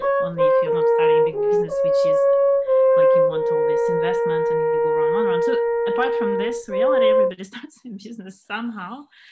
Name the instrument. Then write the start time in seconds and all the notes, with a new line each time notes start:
horn
0.00 C#5
0.36 C5
0.65 A#4
1.33 G#4
1.68 C#5
2.65 C5
3.32 A#4
6.69 C5